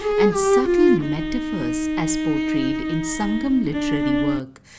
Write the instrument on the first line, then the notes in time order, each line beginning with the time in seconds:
viola
0.00 G#4
0.32 G4
0.65 F4
1.01 D#4
3.73 D4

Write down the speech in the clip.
and subtle metaphors as portrayed in Sangam literary work